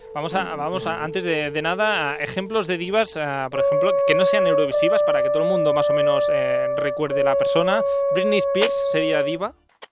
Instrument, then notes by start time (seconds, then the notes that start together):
horn
0.00 A4
3.52 C#5
4.71 D5
7.06 C#5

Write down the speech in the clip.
Vamos a, vamos a, antes de, de nada, a ejemplos de divas, ah, por ejemplo, que no sean eurovisivas para que todo el mundo más o menos eh, recuerde la persona. Britney Spears sería diva.